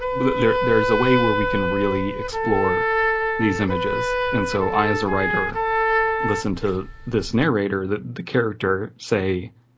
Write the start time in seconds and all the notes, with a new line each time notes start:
0.00 B4
2.32 A4
3.68 B4
4.59 A4
5.07 G#4
5.54 A4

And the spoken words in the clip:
There, there's a way where we can really explore these images. And so I, as a writer, listen to this narrator, the, the character, say,